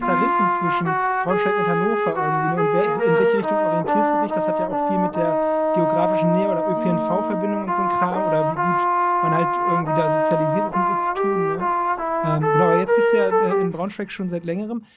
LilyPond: \new Staff \with { instrumentName = "trombone" } { \time 4/4 \tempo 4 = 140 f'2 fis'4 gis'4~ | gis'4 fis'4 gis'4 ais'4 | dis'4 d'4 dis'4 d'4 | dis'1~ |
dis'2 f'4 dis'4 | f'2. dis'4~ | dis'4 f'4 g'4 f'4 | e'4 a'4 ais'4 a'8 g'8 | }